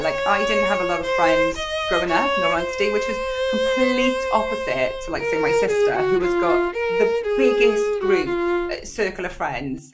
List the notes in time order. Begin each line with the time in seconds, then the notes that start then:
0.00 C#5
1.02 C5
1.55 D#5
2.08 C#5
2.57 C5
5.18 A#4
5.68 G#4
5.94 F#4
6.22 F4
6.74 A#4
7.23 G#4
8.00 F#4
8.26 F4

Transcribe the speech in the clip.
Like I didn't have a lot of friends growing up, in all honesty, which was complete opposite to like say my sister, who has got the biggest group uh, circle of friends.